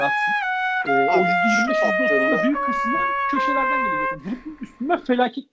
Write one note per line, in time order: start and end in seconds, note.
0.00 0.41 G#5
0.41 0.83 F#5
0.86 1.67 F5
1.67 2.50 D#5
2.54 3.35 C#5
3.35 4.18 C5